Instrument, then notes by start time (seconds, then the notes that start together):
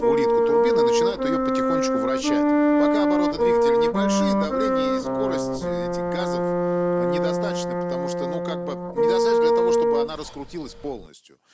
bassoon
0.00 A#3
1.17 C4
2.22 D4
3.37 A#3
3.92 G3
4.48 C4
5.02 C3
5.59 F3
8.94 A#3